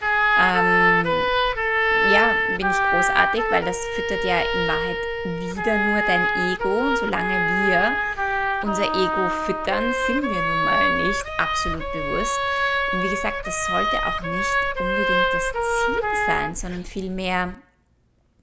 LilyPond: \new Staff \with { instrumentName = "oboe" } { \time 4/4 \tempo 4 = 116 gis'4 a'4 b'4 a'4~ | a'4 g'4. a'8 ais'4~ | ais'2~ ais'8. gis'4~ gis'16~ | gis'8. ais'4 gis'2 g'16~ |
g'8. dis'2 c''4 cis''16~ | cis''4.~ cis''16 dis''4 cis''4~ cis''16~ | cis''2 dis''4. cis''8~ | cis''8 c''4. ais'4 gis'4 | }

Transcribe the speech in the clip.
ähm, ja, bin ich großartig, weil das füttert ja in Wahrheit wieder nur dein Ego. Und solange wir unser Ego füttern, sind wir nun mal nicht absolut bewusst. Und wie gesagt, das sollte auch nicht unbedingt das Ziel sein, sondern vielmehr,